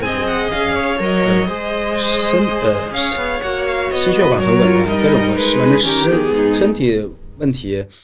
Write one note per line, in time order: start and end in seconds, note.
0.00 0.48 C4
0.00 0.98 G#4
0.00 0.74 D#5
0.00 0.26 G#5
0.26 0.50 F#5
0.50 0.99 C#4
0.50 0.99 F5
0.74 1.46 C#5
0.98 1.47 F#3
0.98 1.46 A#4
0.98 2.93 D#5
1.46 2.91 G#3
1.46 3.41 G#4
1.46 2.92 C5
2.91 3.15 C#4
2.91 4.14 C#5
2.91 3.41 F5
3.15 3.39 B3
3.41 3.91 A#3
3.41 4.62 F#4
3.41 3.65 F#5
3.67 3.91 F5
3.91 4.37 B3
3.91 4.38 D#5
4.16 4.39 B4
4.37 4.85 F#3
4.37 5.59 A#4
4.37 4.86 C#5
4.62 4.86 F4
4.86 5.35 G3
4.86 5.80 D#4
4.86 5.35 D#5
5.35 5.84 G#3
5.35 5.83 B4
5.59 5.84 G#4
5.80 6.30 D#3
5.80 6.05 C#4
5.80 6.32 G4
5.80 6.10 A#4
6.09 6.82 B3
6.09 6.83 G#4
6.30 6.78 G#2
6.30 6.83 D#4